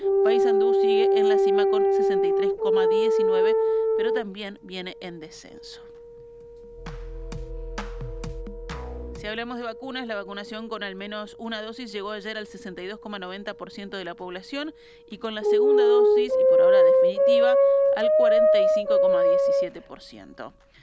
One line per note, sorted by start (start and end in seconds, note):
0.00 2.57 G4
2.58 4.26 A4
4.26 15.41 A#4
15.41 16.27 G#4
16.29 17.14 C5
17.14 17.99 C#5
17.99 18.85 D#5
18.85 19.71 C#5